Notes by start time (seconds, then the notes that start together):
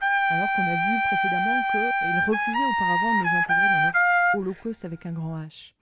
0.00 G5
2.32 G#5
2.54 A#5
3.23 G#5
3.48 G5
3.93 F5